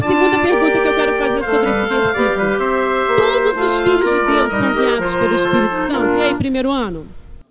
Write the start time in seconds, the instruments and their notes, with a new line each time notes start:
0.00 bassoon D4, clarinet F4, trumpet D5, oboe A5
0.47 bassoon A#3, clarinet G4, oboe G5
1.39 clarinet A4, trumpet C5, oboe F5
1.46 bassoon A3
1.63 bassoon G3, trumpet B4
1.89 bassoon A3, trumpet C5
2.13 bassoon B3, clarinet G4, trumpet D5
2.35 bassoon G3, trumpet B4
2.58 bassoon C4, trumpet C5, oboe E5
3.07 bassoon A#3
3.54 bassoon A3, clarinet F4, oboe F5
4.00 bassoon A#3, trumpet A#4, oboe D5
4.24 bassoon A3
4.48 bassoon G3, clarinet D#4, oboe D#5
4.73 bassoon D#3, clarinet G4
4.97 bassoon F3, clarinet F4, oboe C5
5.44 trumpet A4
5.69 clarinet D#4
5.92 bassoon A#2, clarinet D4, trumpet F4, oboe A#4